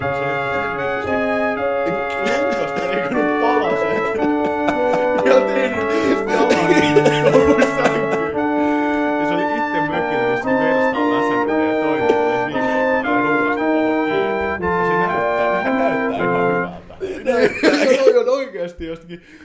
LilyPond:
<<
  \new Staff \with { instrumentName = "trumpet" } { \time 4/4 \tempo 4 = 115 f''4. fis''8 gis''4 f''4~ | f''2 d''4 e''4 | fis''2 e''2 | fis''2 e''2 |
fis''2 a''4 g''4 | a''4 ais''4 g''2 | a''4 f''4 g''2 | a''4 g''2 f''4 | }
  \new Staff \with { instrumentName = "horn" } { \time 4/4 cis''2 dis''4 cis''4~ | cis''2 a'2~ | a'4 b'2 a'4~ | a'1~ |
a'2. ais'4 | c''4 ais'2. | c''4 ais'2. | a'4 d''4 c''8 ais'8 a'4 | }
  \new Staff \with { instrumentName = "trombone" } { \time 4/4 gis'1~ | gis'2 fis'4 e'4 | d'2. cis'4 | d'2 cis'2 |
d'1 | dis'4 f'4 dis'4 d'4 | dis'4 f'4 dis'4 e'4 | f'2 e'4 c'4 | }
  \new Staff \with { instrumentName = "tuba" } { \time 4/4 cis4 cis'4 c'4 cis'4~ | cis'2 d'4 cis'4 | d'4 b4 g4 a8 g8 | fis8 e8 d4 a2 |
d'2. ais4 | c'4 d'4 dis'4 ais4 | c'4 d'4 dis'4 g4 | f4 ais4 c'4 f4 | }
>>